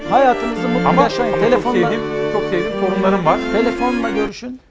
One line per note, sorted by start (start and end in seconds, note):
0.00 0.56 A#3
0.00 1.07 D4
0.00 0.29 F4
0.00 0.27 D5
0.28 0.54 G4
0.28 0.54 E5
0.54 1.05 F3
0.54 1.08 A4
0.54 1.07 F5
1.05 1.59 D#3
1.05 1.62 D#4
1.05 1.60 G4
1.05 1.61 C5
1.60 2.70 D3
1.60 2.68 A3
1.60 2.68 F#4
1.60 3.24 D5
2.68 3.23 G3
2.68 3.21 A#3
2.68 3.22 G4
3.22 3.75 A3
3.22 3.76 C4
3.22 4.29 F4
3.22 3.78 F5
3.75 4.29 A#3
3.75 4.29 C#4
3.75 4.02 G#5
4.02 4.14 F#5
4.14 4.27 G5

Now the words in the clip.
Hayatınızı mutlu ama, yaşayın. ama Telefonla çok sevdiğim, çok sevdiğim torunlarım var. telefonla görüşün.